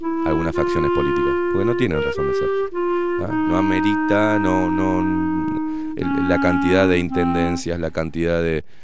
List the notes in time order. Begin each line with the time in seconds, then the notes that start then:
0.00 E4
0.52 F4
1.89 A#4
2.14 G4
2.71 F4
3.25 D#4
5.97 C#4
7.06 C4